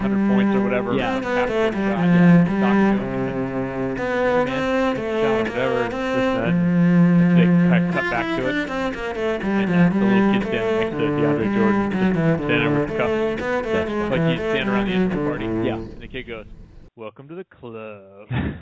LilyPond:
\new Staff \with { instrumentName = "cello" } { \time 4/4 \tempo 4 = 121 g2 c'8 b8 a8 g8 | f4 g4 c2 | b4 c'4 a4 ais4 | c'4 f2. |
f'8 e'8 d'8 c'8 ais8 a8 g8 f8 | g4 a4 d4 g4 | fis8 e8 d4 a4 b8 a8 | gis8 e8 a8 g8 fis8 d8 a,4 | }